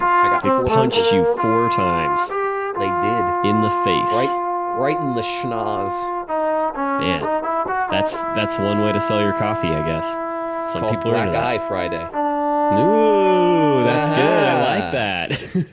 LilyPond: \new Staff \with { instrumentName = "trombone" } { \time 4/4 \tempo 4 = 131 f'4 c'8 a8 ais4 f'4~ | f'4 g'4 f'2~ | f'1~ | f'4.~ f'16 dis'4 cis'4 dis'16~ |
dis'16 e'8 fis'8 dis'8 e'2~ e'16~ | e'1~ | e'2~ e'8 d'4.~ | d'1 | }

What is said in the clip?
I got they four punched punches. you four times They did in the face. right, right in the schnoz. Man, that's that's one way to sell your coffee, I guess. Some Called people are Black Eye Friday. Ooh, that's good. I like that.